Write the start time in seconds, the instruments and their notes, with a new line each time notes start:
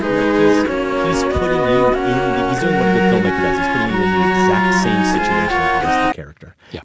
0.00 cello G#3 D#4, viola G#4, flute B4
0.65 cello A#3 C#4, viola F#4, flute C#5
1.31 cello B3, flute D#5
1.92 cello A#3 C#4, flute F#5
2.59 cello F#3 F#4, viola A#4
3.24 cello C#4, viola C#5, flute G#5
3.56 cello F4
3.89 cello F#3 F#4, flute A#5
4.52 cello F4
4.83 cello D#4, flute G#5
5.18 cello G#3 F4, viola C5
5.48 cello A#3, viola C#5, flute F#5
5.82 cello C4 D#4, viola D#5